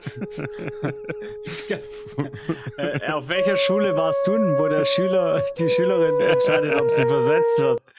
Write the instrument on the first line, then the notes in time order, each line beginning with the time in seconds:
horn
0.00 G#4
3.32 C#5
5.57 B4
6.68 A#4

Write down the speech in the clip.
Äh, auf welcher Schule warst du denn, wo der Schüler, die Schülerin entscheidet, ob sie versetzt wird?